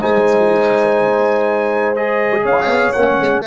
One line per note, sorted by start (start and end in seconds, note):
0.00 2.44 G#3
0.00 1.95 D#4
0.00 2.42 C5
0.00 1.96 G#5
1.96 2.94 G#4
1.96 2.44 D#5
2.42 2.66 C#4
2.42 3.40 C#5
2.42 2.92 F5
2.66 2.91 B3
2.92 3.19 A#3
2.92 3.42 C#4
2.92 3.41 F#5
3.20 3.42 G#3